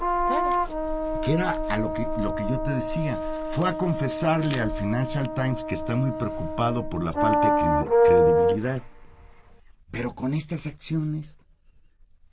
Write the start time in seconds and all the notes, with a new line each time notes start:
0.00 F4
0.68 D#4
7.14 D4
7.86 A#3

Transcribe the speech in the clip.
Claro. Que era a lo que, lo que yo te decía. Fue a confesarle al Financial Times que está muy preocupado por la falta de credibilidad. Pero con estas acciones.